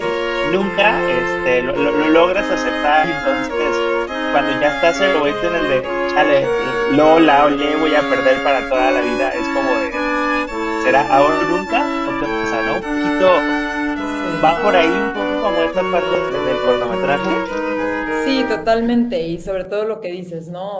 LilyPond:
<<
  \new Staff \with { instrumentName = "violin" } { \time 4/4 \tempo 4 = 103 cis''4 c''2 cis''4 | dis''4 f''4 cis''4 dis''4 | f''4 dis''4 cis''4 fis''4~ | fis''4 f''2 fis''8 gis''8 |
a''4 gis''4 a''2~ | a''4 g''4 fis''2 | e''2 d''4 cis''4 | d''4 cis''4 b'4 ais'4 | }
  \new Staff \with { instrumentName = "oboe" } { \time 4/4 ais'4 a'2 ais'4 | gis'2 ais'4 gis'4~ | gis'8 cis''8 c''4 gis'4 cis''4 | dis''4 cis''2 b'4 |
cis''4 d''4 cis''4 d''4 | e''8. d''16 cis''4 a'2 | b'4 fis'4. gis'8 ais'4 | b'4 ais'4. gis'4 g'8 | }
  \new Staff \with { instrumentName = "clarinet" } { \time 4/4 f'1 | dis'4 cis'8 dis'8 f'4 dis'4 | cis'8 gis'4 fis'8 f'4 ais'4 | gis'2. fis'4 |
e'4 d'4 e'4 fis'4 | e'2 d'2~ | d'4 cis'4 d'8 e'8 fis'4~ | fis'4. e'8 dis'2 | }
  \new Staff \with { instrumentName = "bassoon" } { \time 4/4 ais4 f2 ais4 | c'4 cis'8 c'8 ais4 c'4 | cis'4 gis4 cis4 ais4 | c'4 cis'2 d'4 |
cis'4 b4 a4 d'4 | cis'4 a4 d'2 | gis4 ais4 b4 fis8 e8 | d8 b,8 fis4 gis8 gis,8 dis4 | }
>>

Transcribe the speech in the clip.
nunca este, lo, logras aceptar y entonces cuando ya estás en el de, chale, Lola o le voy a perder para toda la vida, es como de, ¿será ahora o nunca? ¿O qué pasa, no? Un poquito ¿Va por ahí un poco como esta parte del cortometraje? Sí, totalmente. Y sobre todo lo que dices, ¿no?